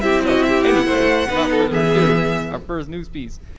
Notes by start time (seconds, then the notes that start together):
0.00 C4 E4 G4 E5
0.26 F#4 D#5
0.43 G4 E5
0.63 B3 F#5
0.86 A3 C5
1.28 B3 D#4 B4
1.50 A4
1.69 E3 B3 G#4 E5